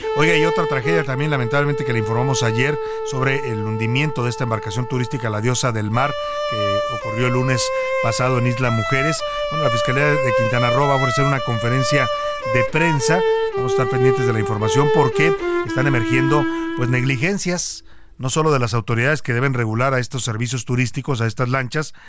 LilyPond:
\new Staff \with { instrumentName = "violin" } { \time 4/4 \tempo 4 = 111 a'4. gis'8 a'2~ | a'1~ | a'2. d''4~ | d''4 c''2. |
e''4 d''4. c''4 d''8 | e''4 d''2 c''8 ais'8 | a'4 g'2 a'4 | g'8 f'8 e'2. | }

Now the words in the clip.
Oiga, y otra tragedia también, lamentablemente, que le informamos ayer sobre el hundimiento de esta embarcación turística, la Diosa del Mar, que ocurrió el lunes pasado en Isla Mujeres. Bueno, la Fiscalía de Quintana Roo va a ofrecer una conferencia de prensa. Vamos a estar pendientes de la información porque están emergiendo pues negligencias no solo de las autoridades que deben regular a estos servicios turísticos, a estas lanchas,